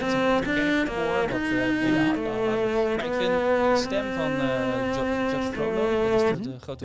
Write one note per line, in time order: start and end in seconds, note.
0.00 0.42 C4
0.45 0.86 D4
0.86 1.28 A#3
1.31 2.15 D#4
2.15 2.99 A3
3.00 3.84 B3
3.84 5.53 C4
5.55 6.35 A3